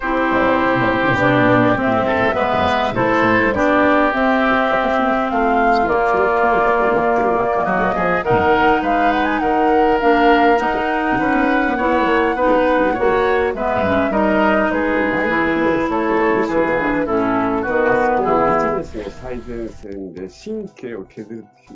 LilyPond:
<<
  \new Staff \with { instrumentName = "flute" } { \time 4/4 \tempo 4 = 102 c''2 d''4 e''4~ | e''4 c''4 d''4 e''4~ | e''4 f''4 d''2~ | d''4 dis''4 fis''4 f''8 fis''16 gis''16 |
fis''4 f''4 fis''2~ | fis''2. e''4 | dis''4 b'2 cis''4 | b'4 a'4 b'4 gis'4 | }
  \new Staff \with { instrumentName = "oboe" } { \time 4/4 g'2.~ g'8 a'8 | b'4 a'4 g'2~ | g'4 f'2.~ | f'4 fis'8 gis'8 ais'4 b'4 |
ais'2. b'4 | cis''4 b'4 cis''4 b'4 | ais'4 gis'2 a'4 | gis'4 e'4 fis'4 e'4 | }
  \new Staff \with { instrumentName = "clarinet" } { \time 4/4 e'2 d'4 c'4 | b4 e'4 d'4 c'4~ | c'2 ais2~ | ais2 dis'2~ |
dis'4 d'4 dis'2 | e'4 dis'4 fis'4 b8 cis'8 | dis'2 e'2~ | e'8 d'8 cis'4 b2 | }
  \new Staff \with { instrumentName = "bassoon" } { \time 4/4 c'2 b4 c'4 | gis4 a4 b4 c'4~ | c'4 a4 ais2~ | ais4 fis8 f8 dis4 gis4 |
dis4 ais4 dis'4 cis'4 | b8 ais8 b4 ais4 gis4 | g4 gis4 e4 a4 | e4 a,4 dis4 e4 | }
>>